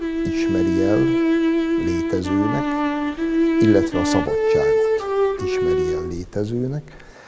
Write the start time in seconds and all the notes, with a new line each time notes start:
0.00 E4
2.23 D4
3.17 E4
3.91 D4
4.26 A4
4.99 G4
5.38 F#4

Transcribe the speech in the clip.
ismeri el létezőnek, illetve a szabadságot ismeri el létezőnek,